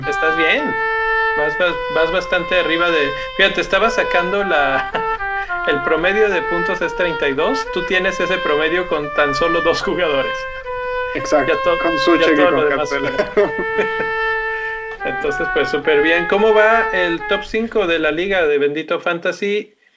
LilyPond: \new Staff \with { instrumentName = "oboe" } { \time 4/4 \tempo 4 = 110 g'4 a'2 b'4 | c''2. b'4 | g'4 a'8 g'8 f'4 g'8 a'8~ | a'8 ais'4 a'8 b'8 c''4.~ |
c''8 d''4. c''4. b'8~ | b'8 c''2. b'8~ | b'8 a'2. g'8 | fis'4 gis'4 a'4. gis'8 | }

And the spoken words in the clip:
Estás bien. Vas, vas, bastante arriba de... Fíjate, estaba sacando la... El promedio de puntos es 32. Tú tienes ese promedio con tan solo dos jugadores. Exacto. con Suche y con Entonces, pues súper bien. ¿Cómo va el top 5 de la liga de Bendito Fantasy?